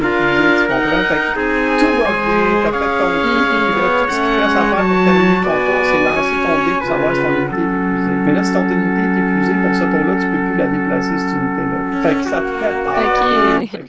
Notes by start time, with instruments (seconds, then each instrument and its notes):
0.00 cello D4, clarinet F4, trumpet A#4, oboe F5
0.68 clarinet D#4, cello D#4, oboe F#5
1.35 cello C4, trumpet G#4, oboe G#5
2.05 cello G#3, clarinet G#4, trumpet C5
2.72 cello C#4, trumpet C#5, oboe F5
3.72 cello B3
4.07 cello A3, clarinet C#4, oboe F#5
4.43 cello G#3
4.73 cello F#3, clarinet F#4, oboe A5
5.43 cello B3, trumpet D5, oboe G#5
6.14 cello C#4, trumpet C#5
6.80 cello C#3, clarinet F4, trumpet B4
7.18 oboe F#5
7.50 cello F#3, clarinet C#4, trumpet A4
11.92 cello C#4
12.25 cello A#3, trumpet F#4
12.91 cello B3, oboe D5
12.98 clarinet B3
13.29 cello A3, clarinet C#4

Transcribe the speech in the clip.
épuisée, tu comprends? Fait que tout va bien, t'as fait ton tour, mm-hmm. puis là, tout ce qui te reste à faire pour terminer ton tour, c'est lancer ton dé pour savoir si ton unité est épuisée. Mais là, si ton unité est épuisée, pour ce tour-là, tu peux plus la déplacer, cette unité-là. Fait que ça te fait peur. Ok. Fait